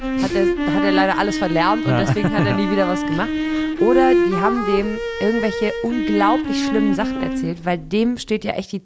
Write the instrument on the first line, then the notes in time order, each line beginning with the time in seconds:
viola
0.00 C4
0.30 F4
0.56 D4
1.07 D#4
2.16 D4
3.20 D#4
3.78 F4
4.31 G4
4.55 G#4
4.82 A#4
5.91 D#4
6.44 C#4
6.97 C4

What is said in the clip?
hat er, hat er leider alles verlernt und deswegen hat er nie wieder was gemacht. Oder die haben dem irgendwelche unglaublich schlimmen Sachen erzählt, weil dem steht ja echt die